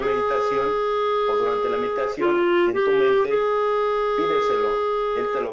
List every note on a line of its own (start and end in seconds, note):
0.00 2.15 G#4
2.19 2.72 F4
2.72 3.27 G4
3.27 5.45 G#4